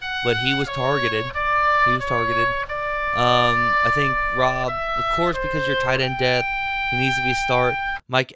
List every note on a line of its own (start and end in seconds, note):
0.01 0.66 F#5
0.66 1.33 C#5
1.34 1.99 D5
1.99 2.66 C#5
2.68 4.67 D5
4.67 5.33 E5
5.33 6.00 C5
6.00 8.00 G5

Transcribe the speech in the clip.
but he was targeted. He was targeted. Um, I think Rob, of course, because you're tight end death, he needs to be start. Mike